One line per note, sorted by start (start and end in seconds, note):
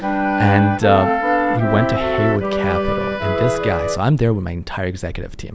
0.00 0.79 G3
0.00 0.80 D4
0.00 0.80 B4
0.00 0.80 G5
0.79 1.19 A3
0.79 1.21 C4
0.79 1.59 A4
0.79 1.59 F5
1.20 1.60 B3
1.20 1.60 D4
1.59 2.40 C4
1.59 1.99 E4
1.59 1.98 G4
1.59 2.38 E5
1.99 2.38 F#4
1.99 2.38 A4
2.38 3.19 G3
2.38 3.17 G4
2.38 3.97 B4
2.38 3.19 D5
3.19 3.98 E3
3.19 3.98 G#4
3.19 3.58 E5
3.59 3.98 D5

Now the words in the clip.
And uh, we went to Haywood Capital, and this guy. So I'm there with my entire executive team.